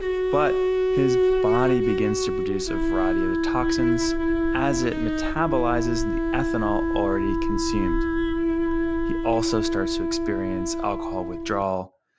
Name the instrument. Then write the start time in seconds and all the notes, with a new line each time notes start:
viola
0.00 F#4
2.66 E4
4.90 D#4
5.34 E4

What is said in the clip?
but his body begins to produce a variety of toxins as it metabolizes the ethanol already consumed. He also starts to experience alcohol withdrawal